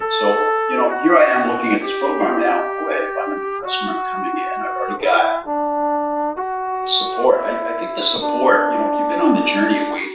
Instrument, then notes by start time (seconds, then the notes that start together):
trombone
0.00 A4
0.89 F#4
1.81 G4
3.64 F#4
5.02 E4
5.45 D4
6.36 F#4
7.28 E4
8.19 D4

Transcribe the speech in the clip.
So you know, here I am looking at this program now. Boy, if I'm a new customer coming in, I've already got the support. I, I, think the support, you know, if you've been on the journey of weight